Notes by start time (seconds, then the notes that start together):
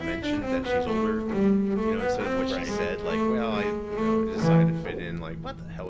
0.00 E4
0.22 D4
0.42 C4
0.64 B3
0.86 A3
1.32 G3
1.76 A3
1.98 B3
2.23 C4
2.67 G#3
3.09 A3
3.54 G#3
3.96 A3
4.42 E3